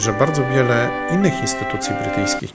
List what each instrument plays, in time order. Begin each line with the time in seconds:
0.00 cello B3, viola D4, flute G4, trumpet D5
1.19 cello C4, viola C4, trumpet E5
1.82 viola D4, trumpet F5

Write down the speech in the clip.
że bardzo wiele innych instytucji brytyjskich,